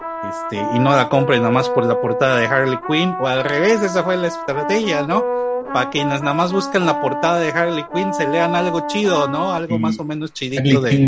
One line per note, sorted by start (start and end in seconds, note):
0.00 0.54 E4
0.54 1.11 D4
1.12 2.26 B3
2.26 2.82 E4
2.82 3.36 F#4
3.36 4.49 E4
4.53 4.82 D4
4.82 5.08 C#4
5.08 5.65 B3
5.67 5.95 C#4
5.96 6.20 D4
6.20 6.48 E4
6.48 6.76 C#4
6.83 7.34 D4
7.34 7.90 E4
7.90 9.03 D4
9.07 9.64 C#4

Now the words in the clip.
este, y no la compre nada más por la portada de Harley Quinn, o al revés, esa fue la estrategia, ¿no? Para quienes nada más buscan la portada de Harley Quinn, se lean algo chido, ¿no? Algo más o menos chidito de...